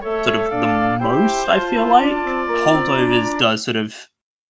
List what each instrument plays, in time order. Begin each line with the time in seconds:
0.00 bassoon A3, clarinet A4, oboe C#5, flute E5
0.50 bassoon D4, oboe D5, flute F5
0.98 bassoon E4, clarinet G4, oboe C5, flute G5
1.46 bassoon F4, clarinet F4, flute A5
1.74 bassoon E4
1.96 bassoon D4, oboe D5
2.24 bassoon C4
2.46 bassoon A#3, flute A#5
2.71 bassoon C4
2.95 bassoon D4